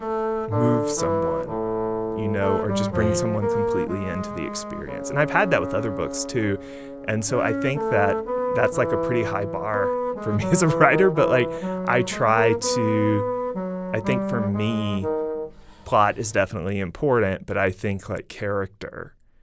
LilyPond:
\new Staff \with { instrumentName = "bassoon" } { \time 4/4 \tempo 4 = 124 a4 d4 e4 a,4~ | a,4 a8 g8 f4 ais4 | gis2 cis2~ | cis2. cis'4 |
a4 b4 e2 | b4 gis8 fis8 e8 dis8 e4 | fis4 gis8 ais8 b2 | fis4 g4 gis4 dis4 | }